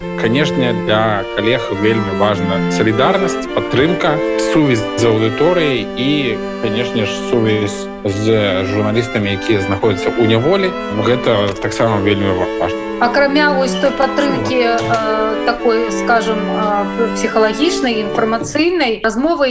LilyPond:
<<
  \new Staff \with { instrumentName = "violin" } { \time 4/4 \tempo 4 = 104 c''2 d''4 e''4 | f''4 e''4 d''4 c''4 | d''4 e''4 d''2~ | d''2 e''4. f''8 |
g''4 f''4 e''4 d''4 | cis''2.~ cis''8 d''8 | e''4 cis''4 d''4 cis''4 | d''4 e''2 d''4 | }
  \new Staff \with { instrumentName = "violin" } { \time 4/4 a'2 ais'2 | a'4 g'4 f'8 g'8 a'4 | g'1~ | g'1~ |
g'4 a'4 b'2 | a'1 | b'4. a'4 gis'8 a'4~ | a'4 b'4 a'8 g'8 fis'4 | }
  \new Staff \with { instrumentName = "viola" } { \time 4/4 f'2. g'4 | c'4 ais8 c'8 d'4 e'4 | d'4 c'4 b2~ | b2 c'2 |
d'4 c'4 b2 | e'2. fis'4 | e'2 d'4 e'4 | d'2 cis'4 a4 | }
  \new Staff \with { instrumentName = "cello" } { \time 4/4 f2 ais4 g4 | f4 g8 a8 ais4 a4 | b4 c'4 g2~ | g2 c'2 |
b4 a4 gis2 | a2 gis4 fis4 | gis4 a4 b4 a8 g8 | fis4 g4 a4 d4 | }
>>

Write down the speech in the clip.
канешне для калег вельмі важна салідарнасць падтрымка сувязь з аўдыторыяй і канешне ж сувязь з журналістамі якія знаходзяцца ў няволі. Гэта таксама вельмі важно акрамя вось той падтрымки э, такой скажем э, псіхалагічнай інфармацыйнай размова